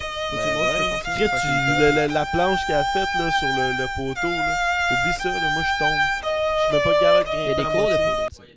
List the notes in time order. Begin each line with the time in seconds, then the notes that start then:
0.00 D#5
1.03 F5
2.09 G5
4.15 F5
5.18 G5
6.23 D#5
6.71 D5
7.26 D#5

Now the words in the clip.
C'est pas Ben tout le monde qui ouais. peut faire ça. Chris, tu- le- le- la planche qu'elle a faite là, sur le, le poteau, là, oublie ça, là, moi je tombe. Je suis même pas capable de Il y grimper. a des cours de pole dancing.